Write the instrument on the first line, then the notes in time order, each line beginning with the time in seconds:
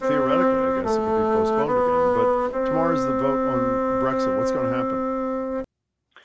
bassoon
0.00 C4
0.84 A3
1.66 B3
2.52 C4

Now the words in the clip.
Theoretically, I guess it could be postponed again, but tomorrow is the vote on Brexit. What's going to happen?